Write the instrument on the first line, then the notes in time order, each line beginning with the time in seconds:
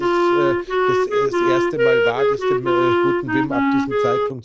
clarinet
0.00 F4
0.67 F#4
1.08 G#4
1.29 F4
1.75 A#4
2.14 G#4
2.38 F#4
2.62 F4
3.24 D#4
3.47 C#4
3.87 G#4